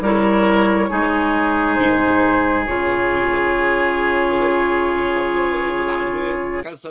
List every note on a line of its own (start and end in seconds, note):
0.00 0.88 G3
0.00 0.89 E4
0.00 0.89 A#4
0.00 1.75 C#5
0.89 1.78 G#3
0.89 2.66 D#4
0.89 6.63 G#4
1.75 2.67 G#2
1.75 2.63 C5
2.66 6.63 C#3
2.66 6.63 F4
2.66 6.63 C#5